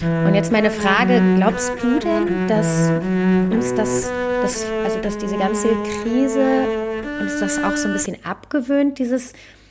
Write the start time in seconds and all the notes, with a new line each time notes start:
0.00 E3
0.52 A3
0.76 G#3
0.98 F#3
1.52 B3
1.77 A#3
2.02 G#3
2.28 F#3
2.52 E3
3.01 F#3
3.56 B2
4.02 B3
4.53 A3
5.05 G#3
6.06 A3
7.03 D4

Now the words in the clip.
Und jetzt meine Frage, glaubst du denn, dass uns das, das also dass diese ganze Krise uns das auch so ein bisschen abgewöhnt, dieses